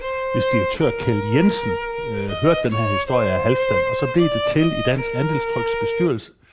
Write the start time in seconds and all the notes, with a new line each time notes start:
0.00 C5
0.79 A#4
2.28 D#5
2.70 C#5
3.06 C5
4.17 D5
4.57 D#5
4.96 A#4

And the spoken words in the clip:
Hvis direktør Kjell Jensen øh, hørte den her historie af Halvdan, og så blev det til i Dansk Andelstryks bestyrelse